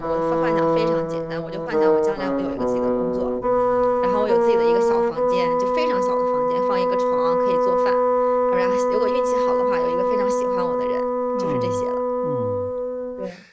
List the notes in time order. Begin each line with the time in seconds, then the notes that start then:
0.00 E3
1.70 D#3
2.15 C#3
2.55 B2
3.41 B3
4.27 A#3
5.13 B3